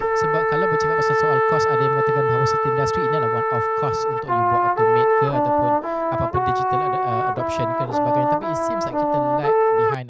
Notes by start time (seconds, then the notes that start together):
0.00 A4
4.28 F4
4.76 A4
5.31 D4
5.82 E4
6.33 F#4
7.36 E4
7.91 D4
8.41 E4
8.92 D4
9.43 A4